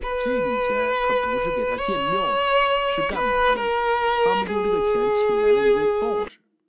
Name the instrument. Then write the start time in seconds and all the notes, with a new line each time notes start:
violin
0.02 B4
1.77 C#5
3.14 B4
3.56 A#4
4.47 G#4